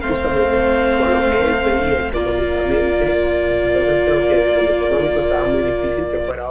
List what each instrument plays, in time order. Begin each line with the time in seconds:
0.00 cello A3, viola C4, violin C5 F5
2.12 cello A#3, viola F4, violin A#4 D5